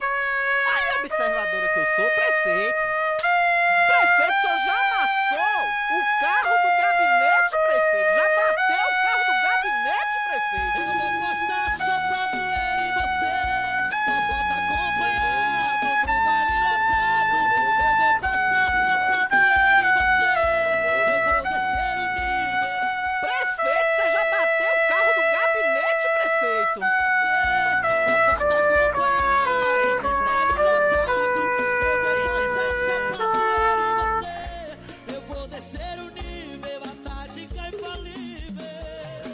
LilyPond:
\new Staff \with { instrumentName = "trumpet" } { \time 4/4 \tempo 4 = 56 cis''4 dis''2 f''4 | g''4 gis''4 f''4 dis''4 | fis''4 gis''2 fis''4~ | fis''4 gis''2 a''4~ |
a''4 fis''4 g''8 fis''8 e''4 | fis''2 e''2~ | e''4 fis''4 e''8 d''8 cis''8 b'8 | cis''8 d''8 b'2 a'4 | }